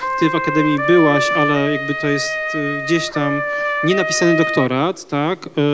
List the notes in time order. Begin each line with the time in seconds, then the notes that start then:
0.00 C5
0.77 D5
1.54 D#5
3.13 D5
3.89 D#5